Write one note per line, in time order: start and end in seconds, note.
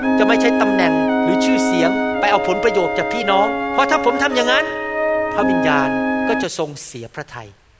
0.00 2.14 C4
0.00 3.22 D#4
0.00 6.43 G#4
0.00 1.08 G#5
1.08 2.15 F#5
2.14 5.35 C#4
2.14 4.29 F5
3.23 4.27 C#4
4.27 6.42 D#4
4.27 5.37 D#5
5.38 6.44 C4
5.38 6.44 G#5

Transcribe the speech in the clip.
จะไม่ใช้ตำแหน่งหรือชื่อเสียง ไปเอาผลประโยชน์จากพี่น้อง เพราะถ้าผมทำอย่างนั้นพระวิญญาณก็จะทรงเสียพระทยัย